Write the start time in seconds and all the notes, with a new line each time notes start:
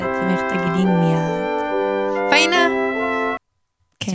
0.00 C4 E4 G4 C5
0.84 B3 D4 G5
1.24 A4
1.68 G3 B4
2.14 F5
2.52 C4 E4 G4 E5
2.93 F4 A4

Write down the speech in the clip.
עצמך, תגידי מיד. פאינה. כן.